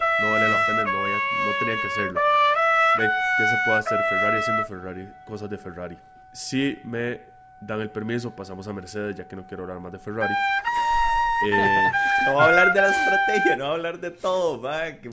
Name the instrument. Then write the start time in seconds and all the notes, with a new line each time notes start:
trumpet
0.00 E5
0.85 C#5
2.15 D5
2.55 E5
2.98 F#5
3.85 E5
4.68 F#5
10.20 G5
10.64 A#5
11.50 A5
11.92 G5
12.38 F5
12.76 G5